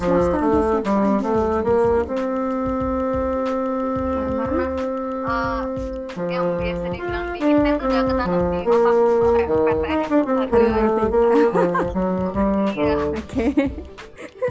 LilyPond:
\new Staff \with { instrumentName = "bassoon" } { \time 4/4 \tempo 4 = 146 f4 a4 g4 a4 | ais4 c'2.~ | c'1~ | c'2. f4~ |
f4 f'4 d'4 c'4 | f4 ais2 dis4 | dis'8 d'8 c'8 ais8 a4 ais4 | f4 fis4 g4 d4 | }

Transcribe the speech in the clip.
swasta aja swasta aja gitu misalnya. Iya, karena, karena uh, yang biasa dibilang di Inten tuh udah ketanam di otakku mbak. Kayak PTN itu harga, harga mati, iya. Oke. Okay.